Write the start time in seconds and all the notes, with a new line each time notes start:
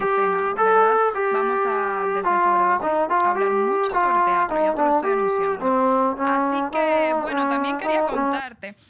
0.00 G4
0.57 A4
1.14 G4
2.24 F4
2.82 D#4
3.09 F4
3.35 G4
3.93 F4
4.49 D#4
4.75 D4
5.03 G4
5.60 C4
6.16 C#4
6.72 D#4
7.28 C#4
7.83 D#4
8.14 C#4